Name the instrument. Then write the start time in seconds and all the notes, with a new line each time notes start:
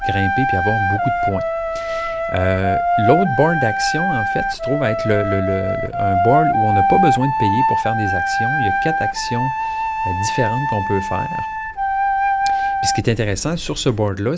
flute
0.00 G5
0.98 F5
1.30 E5
2.61 F5
3.24 G5
4.58 E5
5.91 F5
6.52 G5
7.18 A5
7.82 G5
9.14 A5
11.75 G5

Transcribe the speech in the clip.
grimper puis avoir beaucoup de points. Euh, l'autre board d'action, en fait, se trouve être un board où on n'a pas besoin de payer pour faire des actions. Il y a quatre actions euh, différentes qu'on peut faire. Puis ce qui est intéressant sur ce board-là,